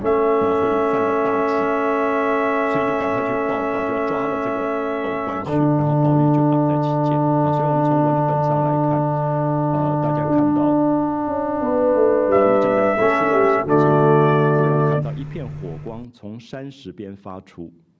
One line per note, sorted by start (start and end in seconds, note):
0.00 5.45 A3
0.00 5.45 C#4
0.00 11.62 A4
0.00 5.46 E5
5.45 10.22 D3
5.45 12.98 D4
5.45 12.28 F#5
10.26 11.26 D4
11.26 11.60 C#4
11.61 11.94 B3
11.61 12.98 B4
11.94 12.27 A3
12.27 12.95 G3
12.27 13.67 E5
12.97 13.64 A3
12.97 13.66 C#4
12.97 13.31 A4
13.31 13.63 G4
13.63 15.01 D3
13.63 15.02 A3
13.63 14.99 F#4
13.63 15.05 D5